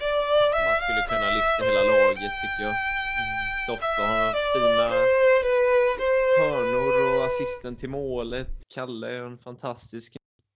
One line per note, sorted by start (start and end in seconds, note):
0.00 0.53 D5
0.53 0.80 E5
0.80 1.07 F5
1.08 1.60 E5
1.60 2.15 C5
2.15 3.79 G5
3.81 4.33 E5
4.33 4.88 D5
4.90 5.42 C5
5.42 5.97 B4
5.99 6.51 C5
6.51 7.60 B4